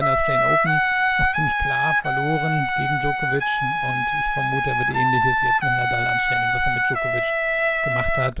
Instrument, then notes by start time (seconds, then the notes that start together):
trumpet
0.00 E5
0.66 F#5
1.33 G#5
2.04 F#5
3.39 G#5
4.93 A5
5.61 F#5
6.95 E5